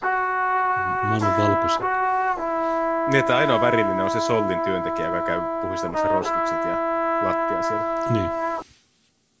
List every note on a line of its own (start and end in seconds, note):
0.02 1.21 F#4
1.21 1.80 E4
1.81 2.37 F#4
2.37 5.93 E4
5.93 6.22 D#4
6.24 8.61 E4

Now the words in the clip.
niin maailman valkoisin. Niin, että ainoa värillinen on se Sollin työntekijä, joka käy puhistamassa roskikset ja lattia siellä. Niin.